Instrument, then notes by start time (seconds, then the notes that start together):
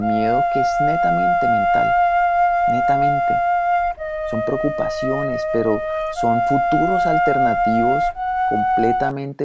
flute
0.00 F5
3.97 D#5
6.14 F5
8.12 F#5